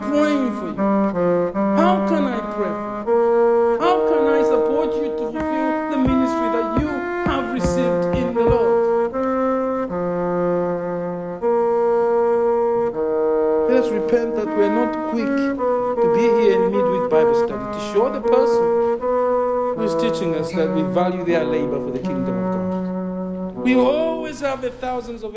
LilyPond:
\new Staff \with { instrumentName = "bassoon" } { \time 4/4 \tempo 4 = 79 gis4 g8 f8 g4 gis4 | ais4 dis2 dis'4 | e'4 f'4 f4 ais4 | c'4 f2 ais4~ |
ais4 dis2 dis'4 | cis'8 b8 ais4 b8 ais8 gis4 | ais4 b4 e4 fis4 | b,4 fis2 b,4 | }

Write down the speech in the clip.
praying for you. How can I pray for you? How can I support you to fulfill the ministry that you have received in the Lord? Let us repent that we are not quick to be here in midweek Bible study to show the person who is teaching us that we value their labor for the kingdom of God. We always have the thousands of